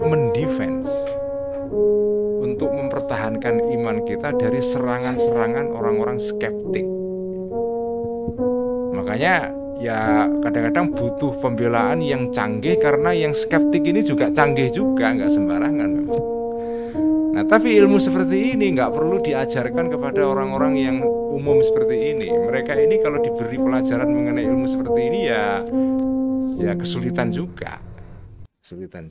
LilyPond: \new Staff \with { instrumentName = "tuba" } { \time 4/4 \tempo 4 = 70 ais8 c'8 cis'4 gis4 cis'4 | ais4 b4 ais8. gis4 fis16~ | fis8. ais4 b4 cis'4 d'16~ | d'8. cis'4 b4 a4 d'16~ |
d'8. ais8 c'8 d'4 ais4 dis'16~ | dis'8. c'4~ c'16 ais4 b8 g8 | c'8 ais8 a4 ais8 a8 ais8 c'8 | d'8 c'8 ais4 c'4 f4 | }